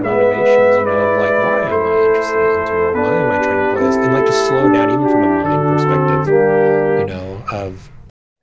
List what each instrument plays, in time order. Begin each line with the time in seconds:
0.00 tuba G#3, trombone B3, horn B4, trumpet E5
0.85 trombone E4, trumpet D5
1.69 tuba A3, horn A4, trumpet C5
2.93 tuba B3, trombone D4, trumpet B4
3.37 horn G4
3.75 tuba C4, trombone E4, trumpet A4
4.18 tuba A3
4.59 trombone D4, tuba D4
5.02 horn F#4, trumpet G4
5.20 horn E4
5.43 tuba D3, horn F#4, trumpet A4
5.86 trombone C4
6.25 tuba G3, trombone A#3, horn D4, trumpet G4